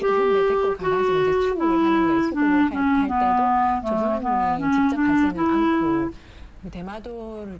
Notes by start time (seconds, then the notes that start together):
0.00 G4
0.81 F#4
1.56 E4
2.32 D4
2.71 C#4
3.07 B3
3.81 A3
4.21 B3
4.58 C#4
4.94 D4
5.34 E4